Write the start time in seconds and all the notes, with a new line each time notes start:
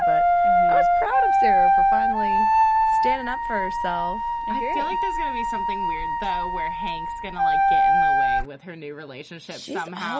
0.00 F5
1.10 G5
2.12 A5
3.17 A#5
7.36 G5